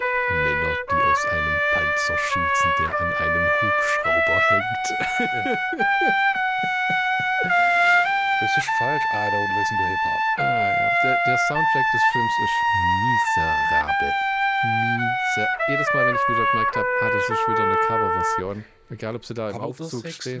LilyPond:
\new Staff \with { instrumentName = "trumpet" } { \time 4/4 \tempo 4 = 104 b'4. cis''8 d''2 | cis''4 d''2 e''4 | fis''2 g''4 fis''4~ | fis''4 f''4 g''4 a''4~ |
a''2 f''2 | a''4 ais''2 a''4 | g''2 fis''4 e''8 d''8 | cis''4 b'4 a'2 | }